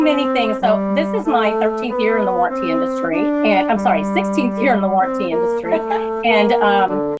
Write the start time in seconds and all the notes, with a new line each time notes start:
0.00 C4
0.61 G3
1.24 A3
1.88 B3
2.49 C4
3.11 D4
3.74 G3
4.99 C4
5.30 A#3
5.63 A3
6.26 A#3
6.86 D3